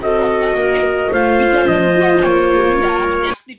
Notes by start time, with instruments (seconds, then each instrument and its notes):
0.00 double bass C4, viola F#4, clarinet A4, trumpet D#5
0.53 double bass A#3, clarinet A#4
1.10 double bass A3, viola F4, clarinet C5, trumpet F5
1.67 double bass F3, trumpet D#5
2.23 double bass A#3, trumpet C#5
2.78 clarinet A#4